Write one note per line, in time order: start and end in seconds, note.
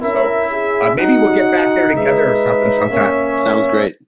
0.00 0.96 C#4
0.00 0.97 E4
0.00 0.49 A#4
0.00 0.97 E5
0.50 0.96 G#4
0.96 1.93 D#4
0.96 2.89 D#4
0.96 1.92 F#4
0.96 1.94 F#5
1.95 2.89 G#3
1.95 2.91 B4
1.95 3.87 E5
2.89 3.86 A#3
2.89 3.86 C#4
2.89 3.87 C#5